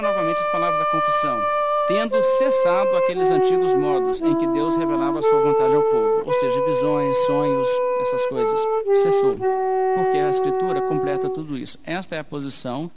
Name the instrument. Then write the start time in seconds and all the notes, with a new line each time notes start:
saxophone
0.00 D5
2.10 C5
3.13 F#4
4.17 E4
5.19 A4
6.27 B4
8.33 A4
8.82 G4
9.36 F#4